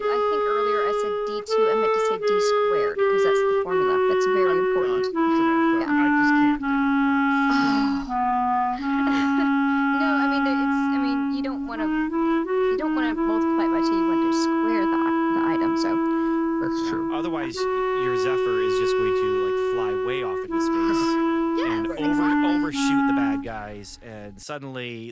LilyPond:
\new Staff \with { instrumentName = "clarinet" } { \time 4/4 \tempo 4 = 82 gis'2 a'4 gis'4 | g'4 fis'2 e'4 | d'4 cis'2 b4 | cis'1 |
dis'8 e'8 fis'8 dis'8 e'2~ | e'1 | fis'1 | e'2 d'4 cis'4 | }